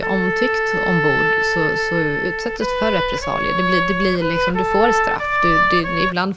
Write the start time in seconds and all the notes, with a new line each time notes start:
0.01 A4
2.60 B4
3.21 C#5
4.19 B4
4.54 A4
5.18 D5
5.83 C#5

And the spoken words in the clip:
är omtyckt ombord så, så utsätts du för repressalier. Det blir, det blir liksom, du får straff. Du, det, ibland